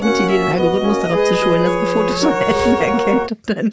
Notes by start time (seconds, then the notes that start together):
0.00 A#3 C#4 F#4 F#5
0.28 E5
0.55 B3 D#5
0.81 A#3 C#4
1.11 G#3 G#4 B4
1.40 F#3
1.64 F3 C#5
2.17 F#3 F#4 A#4
2.48 G#3
2.77 A#3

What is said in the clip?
gute Idee, den Algorithmus darauf zu schulen, dass er Fotos von Essen erkennt und dann